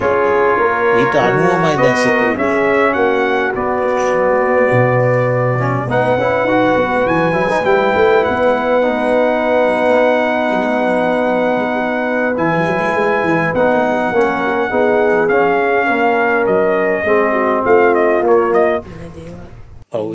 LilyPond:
<<
  \new Staff \with { instrumentName = "trumpet" } { \time 4/4 \tempo 4 = 102 cis''2. dis''4 | e''4 fis''4 d''2~ | d''2 fis''2 | gis''4 g''4 fis''2~ |
fis''1~ | fis''4 gis''2 fis''4~ | fis''2 f''2 | dis''2 f''8 dis''8 cis''8 dis''8 | }
  \new Staff \with { instrumentName = "horn" } { \time 4/4 gis'4 ais'2 b'8 ais'8 | gis'4 fis'2.~ | fis'2 b'2~ | b'1~ |
b'1~ | b'1 | ais'4 gis'2 ais'4~ | ais'4 gis'8 fis'8 f'2 | }
  \new Staff \with { instrumentName = "trombone" } { \time 4/4 f'2 fis'2 | cis'2 b2~ | b4. cis'8 dis'8 e'8 fis'4~ | fis'8 e'16 dis'16 e'2 dis'4~ |
dis'1~ | dis'4 e'2 dis'4 | cis'4 dis'4 cis'2~ | cis'4 c'2 ais4 | }
  \new Staff \with { instrumentName = "tuba" } { \time 4/4 cis'4 ais4 fis4 b4 | cis'4 ais4 b2 | b,2 b8 cis'8 dis'8 b8 | e8 fis8 g8 a8 b2~ |
b1~ | b4 e8 fis8 gis8 e8 b4 | ais4 b4 cis'4 ais4 | fis4 gis4 a4 ais4 | }
>>